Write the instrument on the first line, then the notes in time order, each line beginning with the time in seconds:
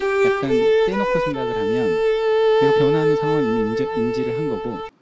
violin
0.00 G4
0.48 A4
0.91 B4
1.33 A4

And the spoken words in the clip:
약간 떼놓고 생각을 하면 내가 변화하는 상황은 이미 인지, 인지를 한 거고